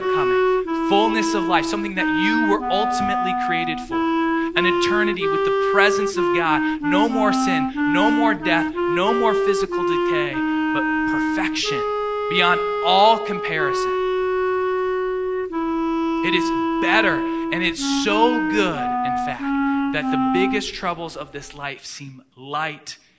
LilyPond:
\new Staff \with { instrumentName = "clarinet" } { \time 4/4 \tempo 4 = 93 fis'4 e'2 dis'4 | b2 e'4 f'4 | g'4. f'8 dis'8 d'8 c'4 | d'4 dis'8 f'8 g'4 f'4 |
dis'2 gis'2~ | gis'4 fis'2. | e'2.~ e'8 cis'8 | dis'4 b4 cis'4 c'4 | }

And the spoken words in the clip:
coming. Fullness of life, something that you were ultimately created for. An eternity with the presence of God. No more sin, no more death, no more physical decay, but perfection beyond all comparison. It is better, and it's so good, in fact, that the biggest troubles of this life seem light